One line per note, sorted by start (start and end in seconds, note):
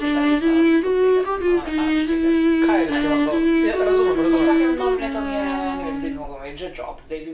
0.00 0.41 D4
0.41 0.82 E4
0.82 1.23 F#4
1.25 1.41 G4
1.41 1.62 F4
1.66 2.07 D#4
2.07 2.88 E4
2.88 3.30 D4
3.31 3.72 E4
3.73 4.14 F#4
4.15 4.77 E4
4.77 4.98 F#4
4.98 6.23 C#4